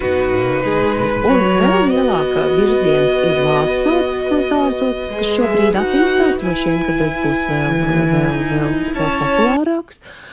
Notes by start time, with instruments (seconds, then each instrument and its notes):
0.00 cello B3, viola D#4, violin F#4 B4
0.35 cello A#3
0.64 cello G#3, violin G#4
0.97 violin B4
1.26 cello F#3, viola F#4, violin C#5
1.61 violin A#4
1.89 cello B3, violin B4 D#5
5.08 cello G#3, viola G#4
5.41 violin E5
5.74 cello D#4, viola F#4, violin F#5
6.37 cello E4, viola E4, violin G#5
7.67 cello E3
8.29 cello D#4
8.93 cello C#4, violin C#5 A5